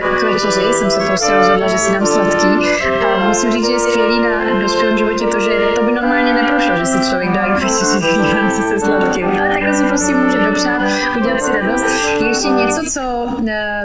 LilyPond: <<
  \new Staff \with { instrumentName = "flute" } { \time 4/4 \tempo 4 = 150 d''2 e''4 f''4 | e''4 d''2 e''4 | f''8 e''8 d''2 c''4~ | c''4 d''2 f''4~ |
f''4 e''4 d''4 c''4 | b'4 a'2 g'4 | b'4 d''2 b'4 | c''4 b'8 a'4. g'4 | }
  \new Staff \with { instrumentName = "oboe" } { \time 4/4 b'2~ b'8 cis''8 d''4 | cis''4 a'4. b'8 c''4~ | c''4 ais'2 c''4~ | c''4 ais'2 g'4~ |
g'2~ g'8 f'8 e'8 fis'8 | g'2 fis'4 d'4 | g'4 a'2 g'4~ | g'8 fis'8 g'4. fis'8 d'4 | }
  \new Staff \with { instrumentName = "clarinet" } { \time 4/4 fis'4 g'2 a'4~ | a'8 g'8 f'2 g'4 | f'1~ | f'2. d'4~ |
d'4 c'4 b4 c'8 d'8 | e'2 d'8 c'8 b4 | d'1 | c'8 d'8 e'4 d'8. c'16 b4 | }
  \new Staff \with { instrumentName = "bassoon" } { \time 4/4 b4 e2 d4 | a,4 d4 d'4 c'8 ais8 | a4 ais2 a4~ | a4 ais2 b4~ |
b4 c'4 g4 a4 | e8 d8 c8 a,8 d4 g,4 | g4 fis2 g8 b8 | e8 d8 c4 d4 g,4 | }
>>